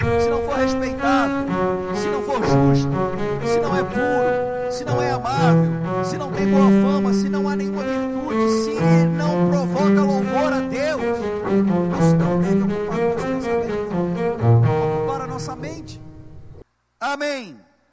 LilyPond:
\new Staff \with { instrumentName = "double bass" } { \time 4/4 \tempo 4 = 123 ais4 c'4 cis'4 fis4 | gis4 cis4 fis8 gis8 ais8 fis8 | b2 b,4 e4 | fis4 g2. |
c'4 a4 e4 f4 | g4 c'4. ais8 gis8 g8 | f8 e8 f8 g8 gis8 ais8 c'8 ais8 | gis8 f8 ais8 ais,8 dis2 | }